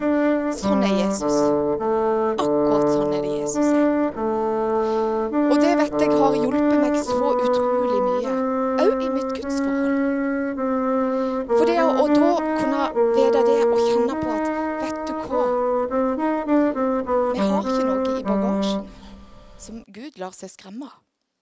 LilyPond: \new Staff \with { instrumentName = "bassoon" } { \time 4/4 \tempo 4 = 102 d'4 g4 d4 a4 | d2 d'4 a4~ | a4 d'4 d4 d'4 | b2 c'2 |
cis'2 c'4. ais8 | c'8 d'8 dis'4 ais2 | dis'2 b4 c'8 dis'8 | d'8 c'8 b8 g8 c'4 g4 | }